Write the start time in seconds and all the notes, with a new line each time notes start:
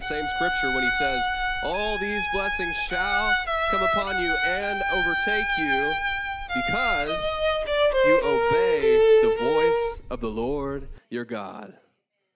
0.00 F#5
1.73 G#5
2.90 F#5
3.46 E5
4.06 F#5
4.61 G5
6.48 F5
7.06 D#5
7.66 D5
7.92 C5
8.21 A#4
8.81 A4
9.36 A#4